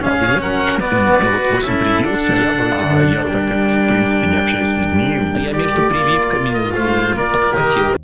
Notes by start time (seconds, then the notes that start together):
0.00 C#4 G#4 F5
0.41 F#3 A#4 F#5
0.80 B3 F#4 D5
1.22 F#4 B4
1.62 C#4 E4 A4 E5
2.02 D4 F#5
2.83 D3
3.26 G3 A#4 G5
5.52 G4 D5
5.74 A3
5.90 A#3 F4
6.53 D#5
6.74 A3 C5 F5
7.14 A#3 A#4 D5
7.52 D#3 G4 D#5